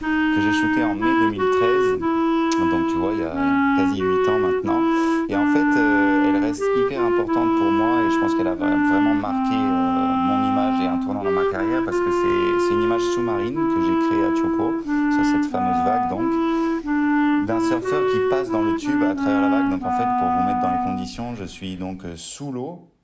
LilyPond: \new Staff \with { instrumentName = "clarinet" } { \time 4/4 \tempo 4 = 91 dis'4. e'8 fis'4 e'4~ | e'4 cis'4 fis'4 e'4 | d'2 g'8 f'8 e'4~ | e'4 d'4 c'2~ |
c'4 g'8 e'8 f'2~ | f'8 e'2 d'4 b8~ | b8 e'4 d'4 e'8 fis'4 | e'8 d'8 cis'4 b2 | }